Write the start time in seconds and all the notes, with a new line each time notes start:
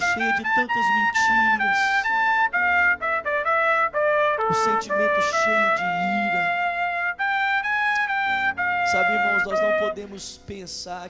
0.00 F5
0.19 G5
0.43 A5
0.68 A#5
1.13 A5
1.59 G5
2.03 A5
2.52 F5
3.00 E5
3.24 D5
3.44 E5
3.93 D5
4.38 A4
4.89 D5
5.32 E5
5.77 F5
7.18 G5
7.63 G#5
8.07 G5
8.57 F5
9.50 D#5